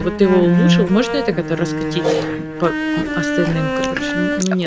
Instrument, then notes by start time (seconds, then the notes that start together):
cello
0.00 G#3
0.21 G3
0.45 F3
0.87 A#3
1.31 D#3
2.63 D#4
3.06 D4
3.52 C4
3.97 D4